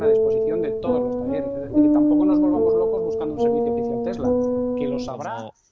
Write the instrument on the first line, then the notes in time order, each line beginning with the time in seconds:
tuba
0.00 A3
0.85 B3
1.26 C#4
1.73 D4
2.54 A3
3.36 A#3
4.22 B3